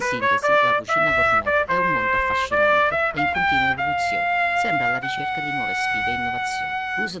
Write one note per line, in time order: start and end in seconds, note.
0.00 0.20 B4
0.20 0.41 C#5
0.42 0.84 D5
0.88 1.45 E5
1.45 1.66 D5
1.68 2.50 C5
2.50 2.91 D5
2.91 3.12 E5
3.17 3.34 F5
3.34 3.76 G5
3.77 5.02 F5
5.02 7.11 F#5